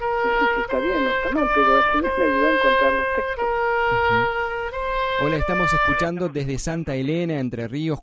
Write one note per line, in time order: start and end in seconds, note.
0.00 0.67 A#4
0.68 1.35 C5
1.36 2.03 D5
2.03 3.37 C5
3.37 4.72 A#4
4.72 5.38 C5
5.38 6.06 D5